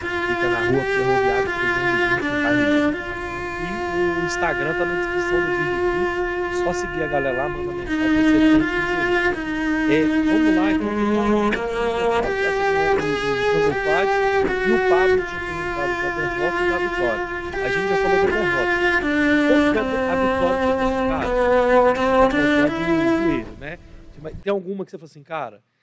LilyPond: \new Staff \with { instrumentName = "cello" } { \time 4/4 \tempo 4 = 82 f'4 g'4 f'4 d'4 | f'1~ | f'2~ f'8. dis'4 f'16~ | f'8. dis'2 gis4 ais16~ |
ais8. g'4 gis'4 g'4 fis'16~ | fis'8. f'2.~ f'16 | g'4 f'4 d'4 c'4~ | c'4 b4 c'8 d'8 e'4 | }